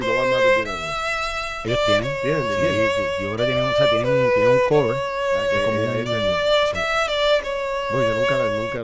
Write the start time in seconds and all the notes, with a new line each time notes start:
0.01 C5
0.65 E5
1.67 D5
2.02 C#5
3.37 D5
4.03 B4
4.72 C#5
6.05 D5
6.74 E5
7.08 D5
7.43 C#5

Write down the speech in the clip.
Global Mate tiene uno. ellos tienen. ¿Tienen de sí, yo creo que tienen, o sea, tienen un, tienen un cover. Ah, que que es como un- está sí. Bueno, yo nunca la, nunca